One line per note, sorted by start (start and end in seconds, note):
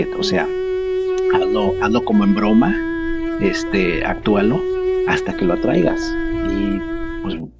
0.00 2.11 F#4
2.12 4.22 E4
4.23 5.29 F#4
5.30 7.40 E4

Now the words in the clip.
it, o sea, hazlo, hazlo como en broma, este, actúalo hasta que lo atraigas. Y pues